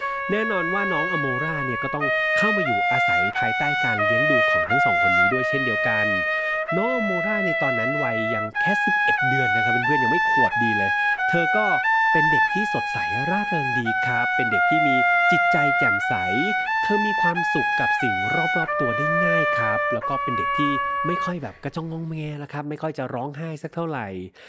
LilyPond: \new Staff \with { instrumentName = "trumpet" } { \time 4/4 \tempo 4 = 90 cis''2. dis''4 | f''4 fis''4 dis''4 f''4 | dis''2 e''2~ | e''8. gis''4 fis''4 a''4 gis''16~ |
gis''8. fis''4 a''4 gis''4~ gis''16~ | gis''8. fis''4 f''2~ f''16 | fis''4 a''4 gis''4 fis''4 | d''2 cis''2 | }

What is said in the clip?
แน่นอนว่าน้องอโมราเนี่ยก็ต้องเข้ามาอยู่อาศัยภายใต้การเลี้ยงดูของทั้งสองคนนี้ด้วยเช่นเดียวกัน น้องอโมราในตอนนั้นวัยยังแค่ 11 เดือนนะครับเพื่อนๆยังไม่ขวบดีเลย เธอก็เป็นเด็กที่สดใสร่าเริงดีครับ เป็นเด็กที่มีจิตใจแจ่มใสเธอมีความสุขกับสิ่งรอบๆตัวได้ง่ายครับ แล้วก็เป็นเด็กที่ไม่ค่อยแบบกระจองงองแงแล้วครับ ไม่ค่อยจะร้องไห้สักเท่าไหร่